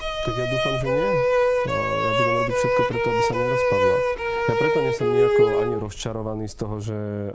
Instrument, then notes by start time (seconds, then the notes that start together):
violin
0.00 D#5
0.84 B4
1.67 C#5
2.49 B4
2.92 A#4
3.32 B4
4.17 A#4
4.98 G#4